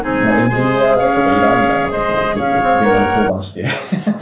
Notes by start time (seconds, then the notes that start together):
0.00 C4 D#4 G#4 G#5
0.49 G#3 G#4 C5
0.95 C#4 C#5 F5
1.90 G#3 C5 D#5
2.35 C#4 C#5 F5
2.62 C4
2.83 A#3 A#4 F#5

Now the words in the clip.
まあ、エンジニアとかいらんみたいなことをちょっと電話で相談して、